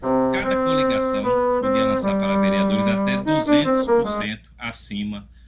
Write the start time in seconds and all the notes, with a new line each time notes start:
0.02 C3
0.43 C4
1.22 B3
1.62 C4
2.02 G3
3.25 D#4
3.46 D4
3.64 C4
3.86 A#3
4.03 G#3